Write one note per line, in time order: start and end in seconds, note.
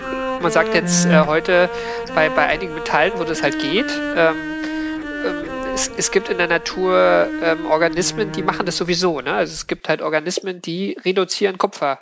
0.00 0.41 C4
0.41 0.81 A3
0.81 1.23 F3
1.25 2.08 A#3
2.08 2.50 C4
2.51 3.34 A#3
3.34 3.76 D#4
3.76 4.17 D4
4.17 5.01 D#4
5.02 5.44 D4
5.46 5.87 C4
5.87 6.71 A#3
6.71 7.96 D#4
7.96 8.80 D#3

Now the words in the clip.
Man sagt jetzt äh, heute bei, bei einigen Metallen, wo das halt geht, ähm, ähm, es, es gibt in der Natur ähm, Organismen, die machen das sowieso. Ne? Also es gibt halt Organismen, die reduzieren Kupfer.